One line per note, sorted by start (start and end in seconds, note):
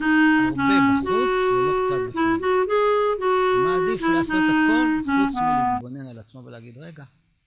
0.00 0.52 D#4
0.55 1.02 C#4
1.02 2.09 F#4
2.14 2.39 E4
2.39 2.66 F#4
2.66 3.18 G#4
3.18 3.97 F#4
3.99 4.26 E4
4.26 5.03 D#4
5.03 5.30 C#4
5.32 5.81 B3